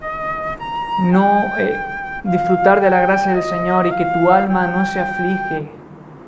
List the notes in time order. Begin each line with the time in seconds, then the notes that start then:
0.01 D#5
0.59 A#5
1.11 G5
2.24 F5
2.80 G5
3.35 D#5
3.90 F5
4.49 G5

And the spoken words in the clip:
no eh, disfrutar de la gracia del Señor y que tu alma no se aflige